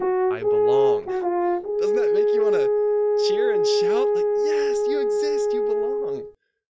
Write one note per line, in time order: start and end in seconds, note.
0.00 0.40 F#4
0.40 1.02 G#4
1.06 1.22 F#4
1.22 1.62 F4
1.64 6.33 G#4